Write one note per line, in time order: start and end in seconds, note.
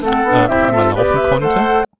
0.00 0.23 A3
0.00 0.26 C4
0.00 0.48 A4
0.00 0.46 F#5
0.23 0.46 B3
0.23 0.48 D4
0.46 0.94 C4
0.46 0.71 E4
0.46 0.71 G4
0.46 0.92 E5
0.71 0.94 F4
0.71 0.94 A4
0.94 1.41 B3
0.94 1.37 G4
0.94 1.40 B4
0.94 1.15 D5
1.15 1.38 E5
1.37 1.85 A3
1.37 1.83 A4
1.37 1.85 C5
1.37 1.85 F#5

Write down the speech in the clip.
äh, auf einmal laufen konnte